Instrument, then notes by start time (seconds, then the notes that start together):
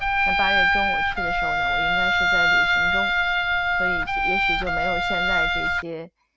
oboe
0.00 G5
1.15 F5
4.06 G5
4.65 F5